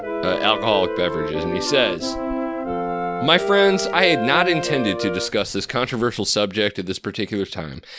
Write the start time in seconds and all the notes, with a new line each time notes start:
0.00 G#3 E4 B4 E5
0.32 D5
0.67 A3 C5
1.02 A4
1.29 B3 D4 G4 D5
1.64 F4
1.96 C4 E4 E5
2.64 F3 A4 F5
3.28 G3 G4 A#4 E5
3.94 A3 F4 C5 F5
4.30 F3
4.62 A#3 D5
4.97 A#4